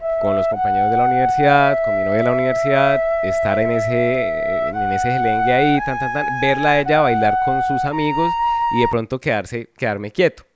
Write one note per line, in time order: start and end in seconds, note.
0.00 0.52 E5
0.52 1.57 F#5
1.57 4.72 E5
4.72 5.77 F#5
5.77 6.82 G#5
6.83 7.88 F#5
7.90 8.93 A#5